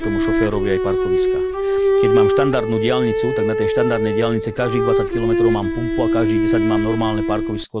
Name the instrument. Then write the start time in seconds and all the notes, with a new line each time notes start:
viola
0.00 E4
0.51 F#4
1.53 G4
2.51 A4
4.58 G4
5.10 F4
5.61 E4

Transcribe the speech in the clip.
tomu šoférovi aj parkoviska. Keď mám štandardnú diálnicu, tak na tej štandardnej diálnice každých 20 km mám pumpu a každých 10 mám normálne parkovisko